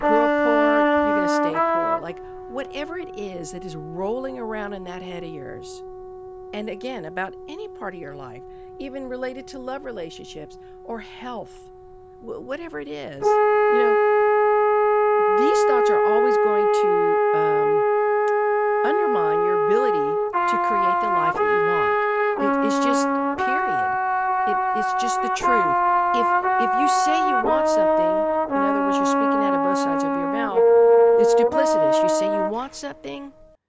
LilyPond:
\new Staff \with { instrumentName = "trombone" } { \time 4/4 \tempo 4 = 59 d'4. e'8 fis'2~ | fis'1~ | fis'1~ | fis'4 gis'2.~ |
gis'1 | f'4 gis'4 cis'4 fis'4~ | fis'4 f'4 fis'4 dis'4 | cis'2 ais4 dis'4 | }